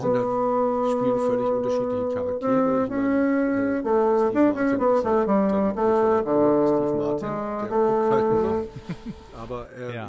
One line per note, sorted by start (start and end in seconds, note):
0.00 2.40 B3
2.40 2.88 C4
2.88 3.83 C#4
3.83 4.31 A3
4.33 4.54 D4
4.54 4.78 C#4
4.78 5.02 B3
5.03 5.26 A3
5.26 5.74 G3
5.75 6.23 A3
6.24 7.20 D3
7.20 7.68 G#3
7.69 8.65 A3